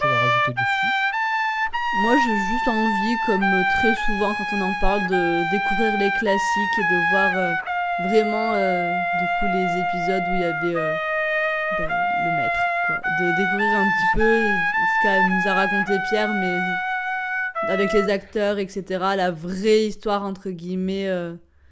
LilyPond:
\new Staff \with { instrumentName = "trumpet" } { \time 4/4 \tempo 4 = 106 d''4 g''4 a''4 ais''4 | a''2 g''4 gis''4~ | gis''4 g''2 ais''4 | gis''4 fis''8 f''2~ f''8~ |
f''2. dis''4~ | dis''4 f''2 fis''4 | a''4 gis''4 a''4 gis''4 | fis''2. e''4 | }